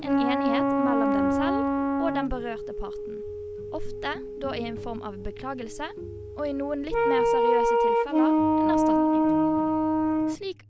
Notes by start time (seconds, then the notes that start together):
0.00 C#4
2.27 G#4
6.90 A#4
8.07 D#4